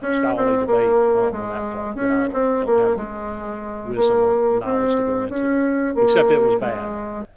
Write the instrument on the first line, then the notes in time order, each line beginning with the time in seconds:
bassoon
0.01 C#4
0.36 C4
0.66 A#3
1.31 G#3
1.95 C#4
2.33 C4
2.66 A#3
2.96 G#3
3.95 A#3
4.64 C4
5.29 C#4
5.95 A#3
6.60 G#3